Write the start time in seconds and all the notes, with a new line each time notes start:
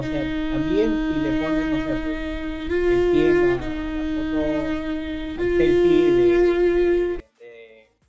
0.00 D#4
2.69 F4
3.60 D#4
5.38 F4